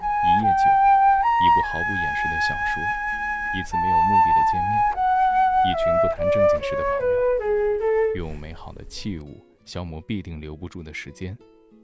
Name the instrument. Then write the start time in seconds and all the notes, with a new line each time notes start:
flute
0.00 G#5
0.41 G5
1.22 A#5
1.62 G#5
3.71 A5
4.52 G#5
4.94 F#5
5.73 E5
6.17 D5
6.60 C#5
6.99 B4
7.39 G#4
7.80 A4